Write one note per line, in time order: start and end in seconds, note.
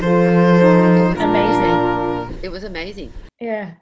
0.00 1.13 F3
0.00 0.58 F4
0.00 1.12 A4
0.00 1.14 C5
0.58 1.15 D#4
1.12 2.29 A#2
1.12 2.28 D4
1.12 2.25 F4
1.12 2.29 A#4